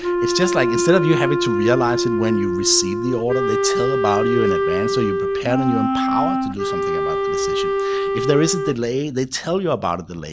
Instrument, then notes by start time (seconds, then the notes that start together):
clarinet
0.00 F4
3.26 G4
5.44 C4
6.56 G4